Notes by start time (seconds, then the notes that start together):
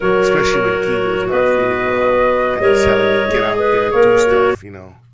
0.00 F#3 F#4 A#4 C#5
1.29 B3 B4 D#5
2.59 G3 A#4 C#5
3.27 G#3 G#4
3.58 B4
3.91 A#3 A#4 C#5
4.26 F#4